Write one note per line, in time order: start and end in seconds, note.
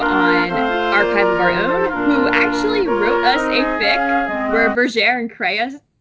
0.00 0.47 A#3
0.00 0.47 D4
0.00 0.47 F4
0.00 0.47 A#4
0.48 0.96 A3
0.48 0.69 C4
0.48 1.16 C5
0.48 0.96 F5
0.69 1.76 F4
0.97 1.41 A#3
0.97 1.43 D5
1.16 1.63 A#4
1.41 1.89 F3
1.41 1.91 C5
1.69 1.88 A4
1.79 1.91 D#4
1.88 2.84 A#2
1.88 2.86 D4
1.88 2.83 F4
1.88 2.84 A#4
2.84 3.31 A#3
2.84 3.33 F4
2.84 3.57 A#4
2.84 3.32 C#5
3.31 3.79 C4
3.31 3.79 D#4
3.31 3.81 D#5
3.57 4.49 G#4
3.79 4.27 C#4
3.79 4.28 C#4
3.79 4.27 F5
4.27 4.75 G#3
4.27 4.75 C4
4.27 4.75 D#5
4.49 4.73 F#4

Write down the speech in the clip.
on Archive of Our Own, who actually wrote us a fic where Vergere and Kreia